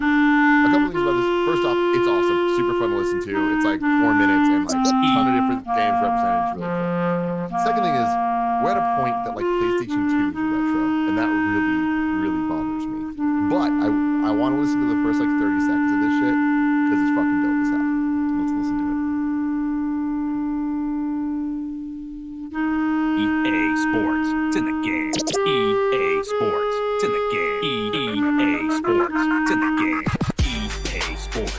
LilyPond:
\new Staff \with { instrumentName = "clarinet" } { \time 4/4 \tempo 4 = 64 d'4 f'2~ f'8 dis'8 | d'4 c'4 ais4 f4 | ais2 f'8 d'8 dis'4~ | dis'2 d'2~ |
d'1~ | d'1 | dis'2. g'4 | gis'2 d'8 dis'16 f'16 dis'4 | }